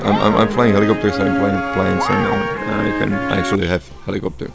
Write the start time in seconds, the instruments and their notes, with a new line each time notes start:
0.00 cello G#3, double bass G#3, trumpet D#4, clarinet C5
0.25 double bass A#3, clarinet C#5
0.52 double bass C4, trumpet G#4, clarinet D#5
0.77 cello D#4
1.00 cello C#4, double bass C#4, clarinet F5
1.54 cello G#4, trumpet C#5
1.82 double bass C4
2.04 double bass A#3, cello A#4, clarinet G5
2.55 double bass G#3, cello D#4, trumpet C5, clarinet G#5
3.08 double bass C#4, cello F4, trumpet C#5, clarinet F5
3.33 cello F#4